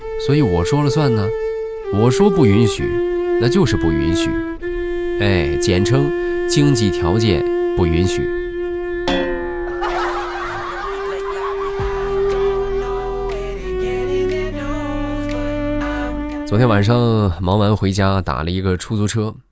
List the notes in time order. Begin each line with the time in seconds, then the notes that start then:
0.00 A4
1.84 G4
2.77 F4
3.65 E4
4.61 F4
10.83 G4
13.61 F#4
14.50 D4